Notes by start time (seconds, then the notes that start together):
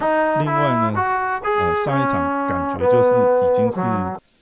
0.00 D#4
0.46 E4
0.95 F#4
1.44 G#4
1.88 C#4
2.79 B3
3.75 F#3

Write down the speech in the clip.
另外呢，呃，上一场感觉就是已经是，